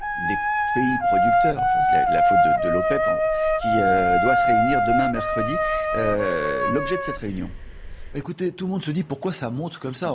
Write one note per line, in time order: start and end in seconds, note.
0.00 1.00 G#5
1.00 1.52 F5
1.55 2.05 F#5
2.05 2.57 F5
2.57 3.59 D#5
3.59 5.13 F5
5.13 6.16 D#5
6.17 7.21 C#5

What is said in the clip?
des pays producteurs, c'est la, faute de, l'OPEP, qui euh, doit se réunir demain mercredi. Euh, l'objet de cette réunion Écoutez, tout le monde se dit pourquoi ça monte comme ça?